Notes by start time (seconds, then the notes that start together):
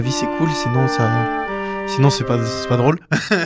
0.00 D4 F4 D5 A5
0.72 A#3 D4 G5
1.12 A3
1.45 G3 G4 A#5
2.19 C4 C5 D#5